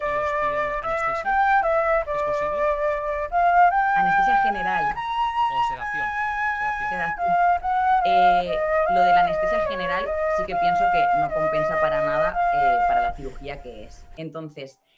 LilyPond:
\new Staff \with { instrumentName = "flute" } { \time 4/4 \tempo 4 = 146 d''2 e''4 g''4 | e''4 d''2. | f''4 g''2 gis''4 | ais''2 gis''2~ |
gis''4. f''4 fis''4 f''8~ | f''8 dis''4 f''4 dis''4 cis''8~ | cis''8 dis''4 f''2 dis''8~ | dis''2 f''2 | }